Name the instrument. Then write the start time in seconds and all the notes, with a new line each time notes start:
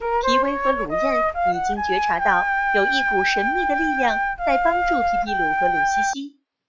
flute
0.01 A#4
0.22 C5
0.43 C#5
0.89 D#5
1.34 F5
1.52 F#5
1.76 G#5
2.19 G5
4.38 F5
5.26 G5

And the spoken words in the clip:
皮威和鲁燕已经觉察到有一股神秘的力量在帮助皮皮鲁和鲁西西。